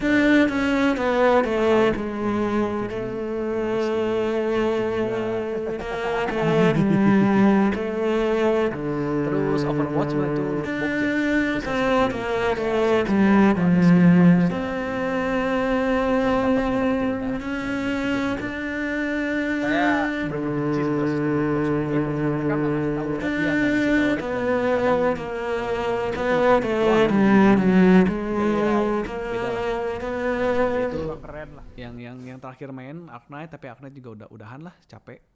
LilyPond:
\new Staff \with { instrumentName = "cello" } { \time 4/4 \tempo 4 = 62 d'8 cis'8 b8 a8 gis4 a4~ | a2 ais8 a8 g4 | a4 d2 d'4 | c'8 ais8 a8 g8 f4 c'4~ |
c'2 cis'4 d'4~ | d'4 d2. | d'4 b4 ais4 b8 a8 | g8 fis8 gis4 ais4 b4 | }